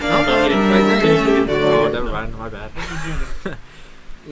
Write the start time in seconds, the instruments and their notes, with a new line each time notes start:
0.00 cello A#3, viola D4, violin D5 F5
0.25 cello A3, violin C5
0.49 cello G3, violin A#4 E5
0.99 cello A3, viola C#4, violin A4
1.24 violin G4
1.46 cello D3, viola A3, violin F#4 D5